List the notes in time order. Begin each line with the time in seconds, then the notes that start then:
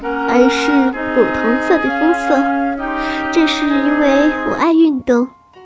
0.00 A#3 C#4 A#4 F#5
0.91 C4 D#4 G#4 D#5
1.82 C#4 F5
2.76 D#4 G4 D#5
3.68 C4 G#4